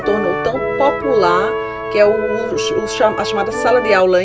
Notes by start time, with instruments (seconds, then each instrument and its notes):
0.00 tuba D3, trombone F#4, horn A4, trumpet D5
0.50 tuba G#3, trombone E4, horn B4, trumpet E5
1.00 tuba A3, horn A4, trumpet C#5
2.00 tuba G#3, trumpet B4, horn B4
2.48 tuba A3, horn A4
2.55 trumpet C#5
3.50 tuba B3, trombone D4, trumpet D5
3.77 horn G#4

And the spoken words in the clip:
tornou tão popular, que é o, o, a chamada sala de aula